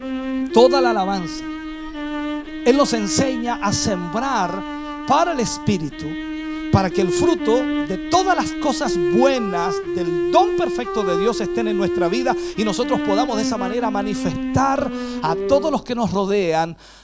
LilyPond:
\new Staff \with { instrumentName = "viola" } { \time 4/4 \tempo 4 = 122 c'4 f'4 dis'2 | d'4 dis'2 d'4~ | d'1 | dis'2 f'4 d'4 |
dis'2 f'4 g'4 | f'2 g'4 f'4~ | f'4. dis'8 d'4 c'8 b8 | c'2 b4 g4 | }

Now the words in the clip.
Toda la alabanza. Él nos enseña a sembrar para el Espíritu, para que el fruto de todas las cosas buenas del don perfecto de Dios estén en nuestra vida y nosotros podamos de esa manera manifestar a todos los que nos rodean